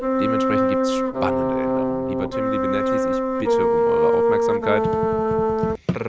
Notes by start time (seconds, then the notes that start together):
0.00 C4
1.12 C3
2.30 C4
3.44 A#3
4.60 A3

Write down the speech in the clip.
dementsprechend gibt es spannende Änderungen. Lieber Tim, liebe Netties, ich bitte um eure Aufmerksamkeit.